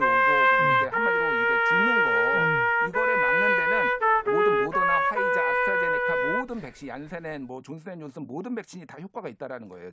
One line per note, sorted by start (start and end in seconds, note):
0.00 0.89 C5
0.92 2.92 A#4
2.94 4.00 B4
4.00 4.22 A4
4.26 4.70 G#4
4.72 5.15 C#5
5.15 6.48 B4